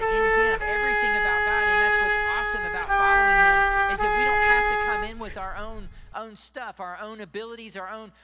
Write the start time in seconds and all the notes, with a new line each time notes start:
0.00 A4
0.60 G#4
2.87 G4
3.98 G#4